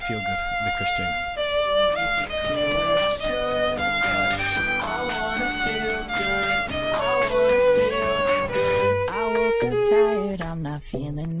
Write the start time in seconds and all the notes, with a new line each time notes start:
0.00 F5
1.36 D5
1.95 F5
2.29 D#5
2.56 D5
3.20 D#5
3.78 F5
4.37 G5
4.86 F#5
6.07 F5
6.70 D#5
6.99 C#5
7.29 B4
7.90 C#5
8.48 B4
9.11 A#4
9.69 G#4